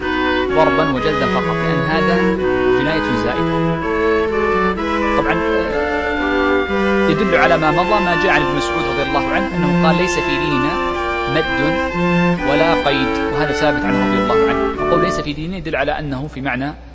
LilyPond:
<<
  \new Staff \with { instrumentName = "oboe" } { \time 4/4 \tempo 4 = 126 b'4 cis''4 dis''4 cis''4~ | cis''4 b'2. | cis''4 d''4 e''8 d''8 c''4 | f''2. e''4 |
a''2 g''2 | a''2. g''4~ | g''4 a''4 g''2 | fis''4 e''2 d''4 | }
  \new Staff \with { instrumentName = "viola" } { \time 4/4 fis'2 b'2 | ais'4 fis'4 gis'2 | a'2 b'4 a'4~ | a'4 g'4 b'4 c''4~ |
c''4 d''2 c''4~ | c''2 d''2 | c''2 b'4 a'4~ | a'4 b'4 a'8 g'8 fis'4 | }
  \new Staff \with { instrumentName = "clarinet" } { \time 4/4 dis'4 cis'4 gis'2 | fis'8 e'8 dis'2 e'4~ | e'4 fis'4 e'2 | d'2 g'2 |
f'2. e'4 | f'1 | e'4 f'4 d'4 e'4 | d'2 cis'4 a4 | }
  \new Staff \with { instrumentName = "cello" } { \time 4/4 b4 ais4 gis8 fis8 e4 | fis4 b,4 gis4 e4 | a4 gis8 fis8 gis4 a4 | d'4 b4 g4 c'4 |
f'8 e'8 d'8 c'8 ais4 c'4 | f4 f'8 e'8 d'8 c'8 ais4 | c'4 f4 b4 cis'4 | d'4 g4 a4 d4 | }
>>